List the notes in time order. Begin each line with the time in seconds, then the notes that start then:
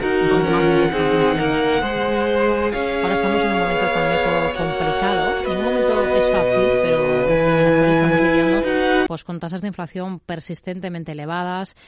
0.00 D#4 F#4 A#4 F#5
0.42 C#4 F4
0.91 C4 D#4 G#4
1.37 A#3 A#4
1.80 G#3 G#4 C5
2.71 C#4 C#5 F5
3.64 B3
4.54 A#3 F#4 F#5
5.42 B3 B4 D#5
6.34 B2
7.25 E3 E4 G#5
8.18 E4
8.63 D#4 F#4 F#5